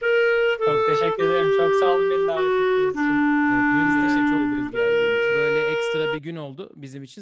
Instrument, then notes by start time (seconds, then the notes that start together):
clarinet
0.01 A#4
0.59 A4
1.17 G4
2.33 F#4
2.94 D4
4.72 A#4